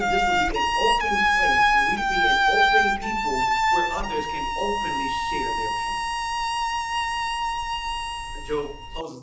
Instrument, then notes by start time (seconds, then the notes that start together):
violin
0.00 F5
0.54 A#5
1.00 G#5
1.96 G5
3.01 A5
4.03 A#5